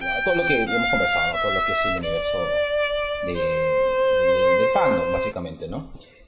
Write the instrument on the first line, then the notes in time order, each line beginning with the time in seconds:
violin
0.00 G5
0.66 F5
1.33 E5
2.02 D5
3.34 C5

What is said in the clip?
a todo lo que hemos conversado, ¿no? a todo lo que es el universo de, de- de- del fandom, básicamente, ¿no?